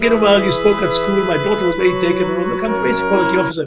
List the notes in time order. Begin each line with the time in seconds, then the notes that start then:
0.00 E3 G#4 B4 E5
1.76 F#3 F#4 C#5
2.66 F#2 A#4
3.09 E4